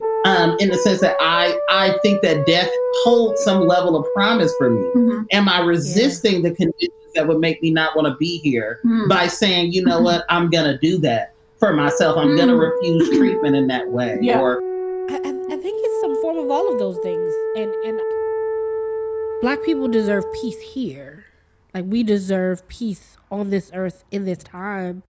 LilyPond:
\new Staff \with { instrumentName = "horn" } { \time 4/4 \tempo 4 = 92 a'4 b'8 cis''8 d''4. cis''8 | b'4 cis''4 b'2 | a'1~ | a'1~ |
a'2 b'2 | a'4 fis'2. | a'4 b'4 a'2~ | a'1 | }